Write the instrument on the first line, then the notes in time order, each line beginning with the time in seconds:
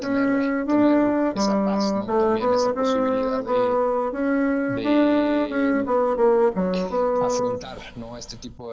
bassoon
0.00 C#4
0.66 D4
1.35 G3
2.07 A3
2.39 B3
2.74 C4
3.45 B3
4.12 C#4
4.83 D4
5.49 C#4
5.86 B3
6.16 A#3
6.55 F#3
6.89 B3